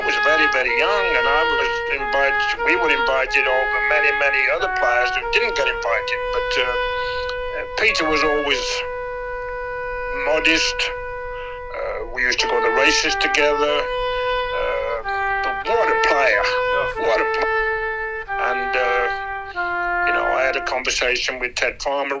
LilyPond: \new Staff \with { instrumentName = "oboe" } { \time 4/4 \tempo 4 = 92 gis'4 ais'2 gis'4 | ais'4 gis'2 fis'4 | ais'4 b'2. | cis''4 b'2.~ |
b'2. a'4 | g'8 a'8 b'2 g'4 | a'4 b'4 a'2 | g'2 f'2 | }